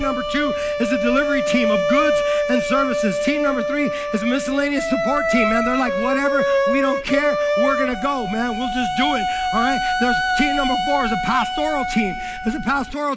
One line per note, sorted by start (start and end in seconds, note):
0.00 4.70 D5
4.74 5.85 E5
5.85 7.03 C#5
7.07 7.90 D5
7.90 12.90 F#5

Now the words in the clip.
number two is a delivery team of goods and services. Team number three is a miscellaneous support team, man. They're like, whatever, we don't care, we're gonna go, man. We'll just do it, all right? There's team number four is a pastoral team. There's a pastoral